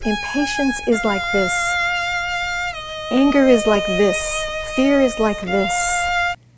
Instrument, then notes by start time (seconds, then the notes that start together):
violin
0.02 G#5
0.91 F5
2.73 D#5
5.47 F5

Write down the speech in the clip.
Impatience is like this. Anger is like this. Fear is like this.